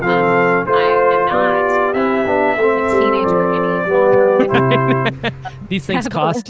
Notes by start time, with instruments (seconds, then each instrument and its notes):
0.00 tuba F3, trombone C4, horn A4, trumpet F5
0.65 tuba A3, trombone F4, horn C5, trumpet C5
1.30 tuba B3, horn G4, trumpet D5
1.93 tuba C4, trombone E4, trumpet E5
2.25 tuba B3, trombone D4
2.56 tuba A3, trombone C4, horn A4
2.91 tuba G3
3.23 tuba F3, trumpet D5
3.84 tuba G3, trombone B3, horn G4
4.47 tuba C3, trombone E4, trumpet C5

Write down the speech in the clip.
um I am not uh a, a teenager any longer with the, These things cost